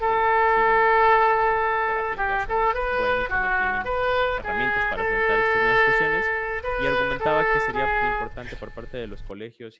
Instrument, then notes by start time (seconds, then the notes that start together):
oboe
0.00 A4
2.17 G4
2.48 A4
2.74 B4
3.29 F#4
3.84 B4
4.43 G#4
4.96 A4
6.63 B4
7.19 A4
7.73 G#4